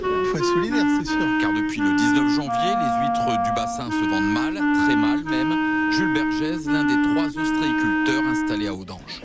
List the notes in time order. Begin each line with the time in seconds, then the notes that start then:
0.00 F#4
0.36 F4
0.67 D4
1.04 D#4
1.75 D4
2.45 A#3
3.86 D#4
4.55 D4
5.22 D#4
6.63 D4
7.33 D#4